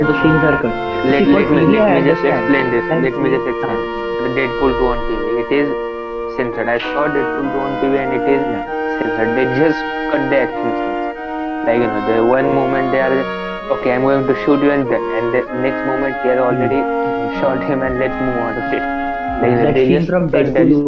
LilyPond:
<<
  \new Staff \with { instrumentName = "flute" } { \time 4/4 \tempo 4 = 97 ais'4 f''4 cis''4 c''4~ | c''4 d''2.~ | d''2. dis''4 | f''2 g''2~ |
g''4 f''4 fis''2 | f''4 dis''2. | cis''4 dis''4 f''2 | dis''2 f''2 | }
  \new Staff \with { instrumentName = "oboe" } { \time 4/4 f'4 c''4. ais'8 a'4~ | a'4 ais'2.~ | ais'2~ ais'8 gis'8 fis'4 | b'4 ais'2.~ |
ais'2. c''4 | cis''2. c''4 | ais'4 gis'2 ais'4~ | ais'4 gis'2. | }
  \new Staff \with { instrumentName = "clarinet" } { \time 4/4 cis'4 f'2.~ | f'1~ | f'2. dis'4~ | dis'4 d'4 dis'2~ |
dis'4 f'4 dis'2 | f'4 ais'4 gis'2 | f'4 dis'4 cis'2~ | cis'4 c'4 cis'4 c'4 | }
  \new Staff \with { instrumentName = "bassoon" } { \time 4/4 ais4 a4 ais4 f4~ | f4 ais2.~ | ais2. b8 ais8 | gis4 ais4 dis2 |
dis'4 d'4 dis'4 c'4 | ais8 gis8 fis4 gis2 | ais4 c'4 cis'4 ais4 | fis4 gis4 cis2 | }
>>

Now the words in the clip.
And the scenes are cut. let, See, let me let me just explain this And let me just explain the deadpool 2 on tv it is censored i saw deadpool 2 on tv and it is Yeah. censored they just cut the action scenes like you know the one moment they are okay i'm going to shoot you and then and the next moment he has already mm. shot him and let's move on with it